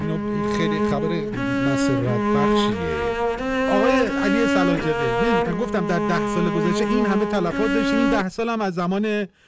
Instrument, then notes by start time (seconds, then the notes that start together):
cello
0.00 G#3
1.35 C#4
2.06 G#3
2.72 A#3
3.38 C4
4.07 C#4
4.80 A#3
5.46 G#3
7.51 C#4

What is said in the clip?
اینو خیلی خبر مسرت بخشیه. آقای علی سلاجقه می‌دونی من گفتم در ده سال گذشته این همه تلفات داشتیم. این ده سال هم از زمان